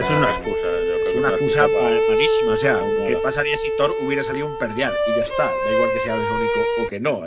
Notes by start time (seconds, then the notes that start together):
0.00 B4
0.43 A4
4.85 D5
5.29 C5
6.08 A#4